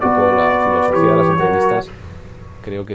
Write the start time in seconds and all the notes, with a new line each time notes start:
0.00 B3 F#4 B4 D5
0.90 E3 G4 C#5
1.38 F#3 F#4 A#4